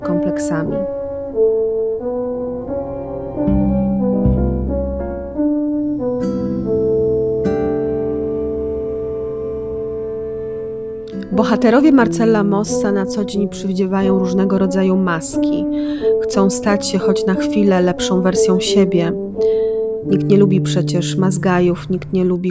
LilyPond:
\new Staff \with { instrumentName = "tuba" } { \time 4/4 \tempo 4 = 90 d'4 cis'4 a4 b4 | cis'4 d'8 cis'8 b4 cis'4 | d'4 b4 a2~ | a1~ |
a4 b4 e4 b4 | fis4 b4 cis'4 d'4 | a8 b8 cis'8 a8 d'8 cis'8 b8 a8 | g4 a4 d2 | }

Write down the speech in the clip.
kompleksami. Bohaterowie Marcella Mossa na co dzień przywdziewają różnego rodzaju maski. Chcą stać się choć na chwilę lepszą wersją siebie, Nikt nie lubi przecież mazgajów, nikt nie lubi